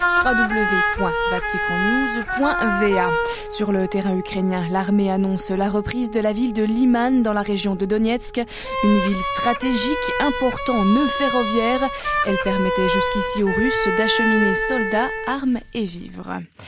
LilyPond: \new Staff \with { instrumentName = "oboe" } { \time 4/4 \tempo 4 = 125 f'8 fis'8 gis'4 ais'4 gis'4~ | gis'8. fis'16 f'4 ais'4 gis'4~ | gis'1~ | gis'1~ |
gis'2 c''4 cis''4 | b'2 cis''2~ | cis''4 d''8 c''8 b'2 | a'1 | }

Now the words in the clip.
www.vaticannews.va. Sur le terrain ukrainien, l'armée annonce la reprise de la ville de Liman dans la région de Donetsk, une ville stratégique, important nœud ferroviaire. Elle permettait jusqu'ici aux Russes d'acheminer soldats, armes et vivres.